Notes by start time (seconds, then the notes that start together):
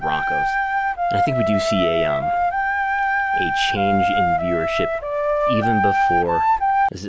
0.00 G5
0.96 F5
1.26 E5
2.20 F5
2.51 G5
3.76 F5
4.38 E5
5.01 D5
5.61 G5
6.27 A5
6.60 G5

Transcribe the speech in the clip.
Broncos. And I think we do see a, um, a change in viewership even before is,